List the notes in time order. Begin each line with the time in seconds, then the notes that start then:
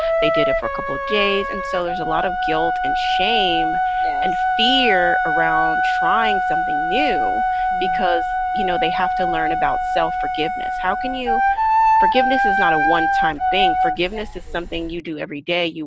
0.00 E5
0.61 C#5
1.84 F#5
11.25 G5
11.55 A5
12.13 G5
13.37 F#5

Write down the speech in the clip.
they did it for a couple of days and so there's a lot of guilt and shame yes. and fear around trying something new mm. because you know they have to learn about self forgiveness how can you forgiveness is not a one time thing forgiveness is something you do every day you